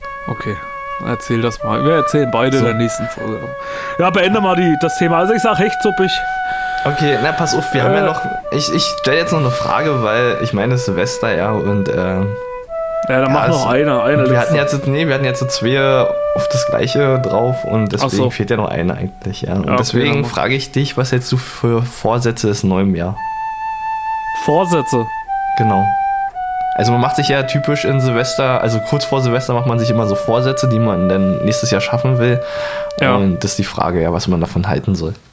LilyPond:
\new Staff \with { instrumentName = "flute" } { \time 4/4 \tempo 4 = 57 cis''4. d''8 e''4 cis''4 | fis''1 | d''2 b'2 | e''4 d''4 cis''4 d''4 |
e''4 fis''2.~ | fis''2 a''2 | g''4 fis''4 e''2 | d''1 | }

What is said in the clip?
Okay. Erzähl das mal. Wir erzählen beide So. in der nächsten Folge. Ja, beende mal die, das Thema. Also ich sag hechtsuppig. Okay, na pass auf, wir haben Äh. ja noch. Ich, ich stelle jetzt noch eine Frage, weil ich meine es ist Silvester, ja, und äh, Ja, dann mach Ja, noch es- eine. eine wir hatten jetzt nee, wir hatten jetzt so zwei auf das gleiche drauf und deswegen so. fehlt ja noch eine eigentlich, ja. Und Ja, okay, deswegen mach. frage ich dich, was hältst du für Vorsätze des neuen Jahr? Vorsätze. Genau. Also man macht sich ja typisch in Silvester, also kurz vor Silvester macht man sich immer so Vorsätze, die man dann nächstes Jahr schaffen will. Ja. Und das ist die Frage, ja, was man davon halten soll.